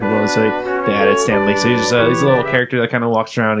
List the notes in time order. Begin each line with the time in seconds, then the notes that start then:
0.00 B3 D4 F#4 B4
0.64 C#4 F#4
0.82 C#5
0.97 A3
1.29 G3 D4 B4 D5
1.62 F#3
1.96 E3 G4 C#5
2.26 C#3 D5
2.44 E5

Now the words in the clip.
people in. So they, they added Stan Lee. So he's just uh, he's a little character that kind of walks around.